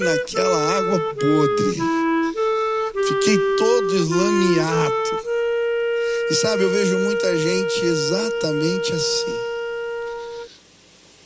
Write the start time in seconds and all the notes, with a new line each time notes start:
0.00 B4
0.33 A4
1.15 G#4
1.76 E4
2.33 A4
2.94 G4
4.08 F4
4.66 A4
5.23 A#4